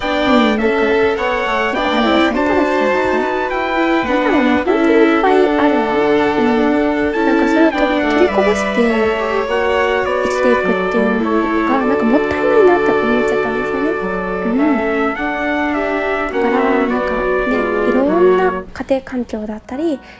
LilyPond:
<<
  \new Staff \with { instrumentName = "trumpet" } { \time 4/4 \tempo 4 = 103 g''4 e''4 fis''4 g''4 | a''2 g''4 fis''4 | e''4 fis''2.~ | fis''16 a''4 g''8 fis''8 e''4.~ e''16~ |
e''16 fis''4 d''2 cis''8.~ | cis''16 d''2.~ d''8.~ | d''4 e''4 fis''4 e''4 | fis''8 e''8 d''2 cis''4 | }
  \new Staff \with { instrumentName = "violin" } { \time 4/4 d''4 a'4 cis''4 d''4 | c''4. b'2~ b'8 | a'1~ | a'4~ a'16 d''2 cis''8.~ |
cis''4.~ cis''16 b'8 a'4.~ a'16~ | a'1~ | a'2. g'4 | fis'2 f'4 fis'4 | }
  \new Staff \with { instrumentName = "viola" } { \time 4/4 d'4 a'2 d'8 e'8 | fis'2~ fis'8 e'8 d'4 | e'4 d'2.~ | d'16 e'4 d'4 b'4 a'8 g'16~ |
g'16 fis'2. e'8.~ | e'16 fis'2.~ fis'8.~ | fis'4 cis'4 d'2 | cis'4 fis4 gis4 ais4 | }
  \new Staff \with { instrumentName = "bassoon" } { \time 4/4 b4 cis'4 b8 a8 b8 c'8 | d'4 dis'4 e'4 b4 | cis'4 d'4 d4~ d16 d'8.~ | d'16 cis'4 b8 a8 g4 a8.~ |
a16 ais4 b4 fis8 g8 a8.~ | a16 d2.~ d8. | fis4 a4 d'2 | ais4 b4 b,4 fis4 | }
>>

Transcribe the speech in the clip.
うんなんか、ね、お花が咲いたら幸せ。なんだろうな本当にいっぱいある。うんなんかそれを取りこぼして生きていくっていうのがなんかもったいないなって思っちゃったんですよね。うん。だからなんかねいろんな家庭環境だったりい